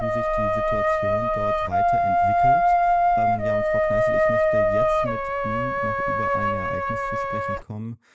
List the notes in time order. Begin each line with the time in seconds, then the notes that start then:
0.00 D#5
1.70 F5
3.38 D#5
5.05 C#5